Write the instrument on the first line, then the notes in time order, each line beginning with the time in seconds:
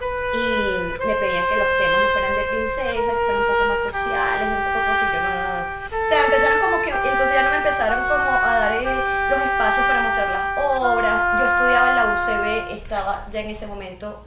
oboe
0.00 B4
0.99 C5
2.95 A#4
3.92 G4
5.91 A4
6.90 G4
7.86 F#4
8.83 G4
10.81 F4